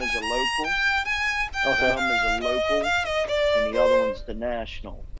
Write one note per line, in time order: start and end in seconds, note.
0.00 0.21 G#5
0.21 0.64 A#5
0.64 1.04 G5
1.04 1.49 G#5
1.53 1.96 G5
1.96 2.40 F5
2.41 2.83 D#5
2.83 3.04 F5
3.04 3.26 D#5
3.28 3.72 D5
3.73 4.17 C5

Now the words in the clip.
is a local. Okay. One of them is a local and the other one's the national.